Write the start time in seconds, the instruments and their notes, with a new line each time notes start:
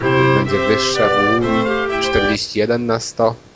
0.00 double bass C3, clarinet E4, violin G4, oboe C5
0.45 double bass C4, clarinet G4, violin C5, oboe E5
0.93 double bass B3, violin D5, oboe D5
1.40 double bass A3, clarinet C4, violin C5, oboe E5
1.64 clarinet G4, oboe F5
1.89 double bass E4, violin E5, oboe G5
2.02 violin C5
2.12 double bass B3, violin D5
2.26 double bass E4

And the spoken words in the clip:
będzie wyższa u 41 na 100.